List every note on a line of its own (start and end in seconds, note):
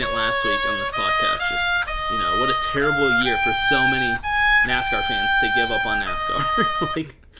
0.01 0.92 C#5
0.92 1.39 D#5
1.39 1.85 F5
1.86 2.79 D#5
2.81 3.24 F5
3.24 4.17 G5
4.23 4.68 G#5
4.68 6.05 G5
6.05 6.97 D#5